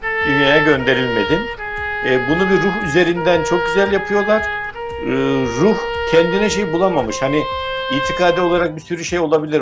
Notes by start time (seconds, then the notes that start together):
0.02 A4
0.78 A#4
1.57 G#4
3.15 A#4
3.93 G#4
4.74 A#4
7.08 C5